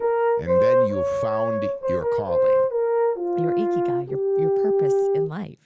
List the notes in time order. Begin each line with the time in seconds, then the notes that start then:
0.00 A#4
0.46 C5
0.89 C#5
1.81 C5
2.02 A#4
2.26 C5
2.70 A#4
3.16 F4
4.07 G4